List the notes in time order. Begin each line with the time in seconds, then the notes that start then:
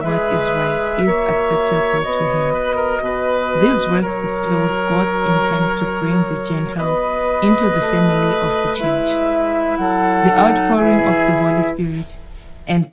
0.00 G#3 G#4 B4 E5
1.02 A#3 F#4 C#5
2.02 B3 D#5
2.53 B4
2.75 A#4
3.00 B2 B4
4.01 F#3 A#4 C#5
6.76 B3 B4 D#5
7.79 A3
8.77 G#3 E4 E5
9.76 F#3 A4 F#5
10.29 D#4
10.76 E3 E4 G#4 E5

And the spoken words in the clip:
what is right is acceptable to him. These words disclose God's intent to bring the Gentiles into the family of the church. The outpouring of the Holy Spirit and